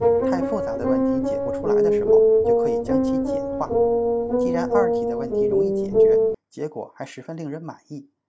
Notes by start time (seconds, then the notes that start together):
0.00 A#3
0.20 C4
0.39 C#4
0.83 C4
1.22 C#4
1.63 G#3
2.06 A3
2.44 A#3
2.88 C4
3.24 C#4
3.69 A#3
4.29 B3
4.69 A#3
5.30 G#3
5.50 G3
5.93 A3